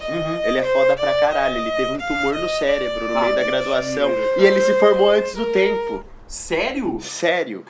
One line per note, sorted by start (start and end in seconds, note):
0.00 0.63 D#5
0.63 0.97 C5
0.97 1.30 D5
1.30 1.97 D#5
1.99 2.32 F5
2.32 2.65 D#5
2.66 4.01 D5
4.01 5.34 C5
5.34 6.01 A#4